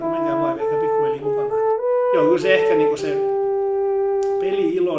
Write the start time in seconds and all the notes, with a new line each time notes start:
0.00 E4
0.58 A4
1.21 G#4
1.49 A4
1.78 B4
2.40 A4
2.97 G4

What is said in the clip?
kun menkää vaan eikä pikkuveli mukana. Joo, kyllä se ehkä niin se peli-ilo,